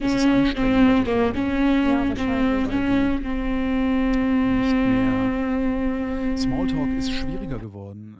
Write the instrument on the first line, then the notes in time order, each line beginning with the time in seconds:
viola
0.00 C#4
0.55 C4
1.05 A#3
1.34 C#4
2.16 C4
2.70 C#4
3.22 C4